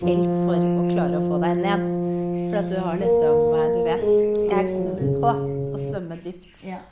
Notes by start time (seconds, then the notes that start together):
0.01 F3
3.00 A#3
4.00 G#3
4.49 F#3
5.00 C#3